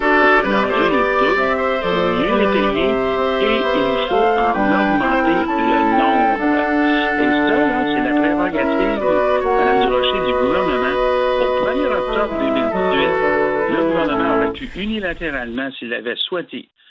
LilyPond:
<<
  \new Staff \with { instrumentName = "flute" } { \time 4/4 \tempo 4 = 132 d''2. e''4 | d''2 e''2~ | e''4 f''4 g''2 | a''4 g''4 fis''2~ |
fis''2~ fis''8. e''4 d''16~ | d''8. fis''4 dis''2~ dis''16~ | dis''2. e''4 | dis''8 cis''8 b'2 a'4 | }
  \new Staff \with { instrumentName = "oboe" } { \time 4/4 a'4 b'8 c''8 d''4. c''8~ | c''4 b'4 c''2~ | c''2 b'4 c''8 ais'8 | a'1~ |
a'2~ a'8. ais'4 b'16~ | b'8. cis''4 b'2~ b'16~ | b'1 | a'2~ a'8 gis'8 e'4 | }
  \new Staff \with { instrumentName = "clarinet" } { \time 4/4 fis'4 g'2. | a'4 g'2.~ | g'4 a'4 d'4 e'4~ | e'2 d'2~ |
d'2~ d'8. e'4 fis'16~ | fis'1~ | fis'2. e'4 | fis'2 e'8. d'16 cis'4 | }
  \new Staff \with { instrumentName = "bassoon" } { \time 4/4 d'4 g8 a8 b4 c'4 | f4 g4 c4 c'4 | b4 a4 g4 c'4 | cis'2 d'4.~ d'16 d16~ |
d4.~ d16 d'4 cis'4 b16~ | b8. ais4 b2~ b16~ | b2~ b8 a8 gis4 | fis8 e8 d4 e4 a,4 | }
>>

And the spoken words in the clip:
parce que l'enjeu est double. Il faut mieux les payer et il faut en augmenter le nombre. Et ça, là, c'est la prérogative, Mme Durocher, du gouvernement. Au 1er octobre 2018, le gouvernement aurait pu unilatéralement, s'il avait souhaité,